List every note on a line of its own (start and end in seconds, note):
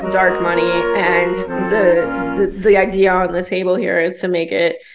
0.00 0.25 F#3
0.00 0.49 F#4
0.00 1.48 A#4
0.00 0.49 D#5
0.26 0.51 G#3
0.50 1.01 A#3
0.50 0.99 F4
0.50 0.98 C#5
0.98 1.22 D#3
0.98 1.46 F#4
0.98 1.22 C5
1.22 1.34 F3
1.22 1.47 A#4
1.35 1.47 F#3
1.46 1.96 F3
1.46 1.70 C4
1.46 1.95 A4
1.46 1.96 C5
1.72 1.96 D#4
1.95 2.48 A#2
1.95 2.48 C#4
1.95 2.44 F4
1.95 2.45 A#4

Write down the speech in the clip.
dark money and the the the idea on the table here is to make it,